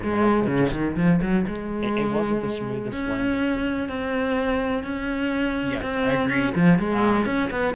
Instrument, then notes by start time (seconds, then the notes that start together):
cello
0.03 G#3
0.47 C#3
0.71 D#3
0.96 F3
1.21 F#3
1.47 G#3
2.92 C#4
3.88 C4
4.83 C#4
5.82 C4
6.29 C#4
6.55 F3
6.78 G#3
7.25 C#4
7.50 B3